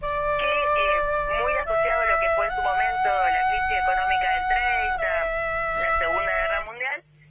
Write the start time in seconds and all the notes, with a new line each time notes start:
0.01 D5
1.66 E5
2.49 F#5
4.97 E5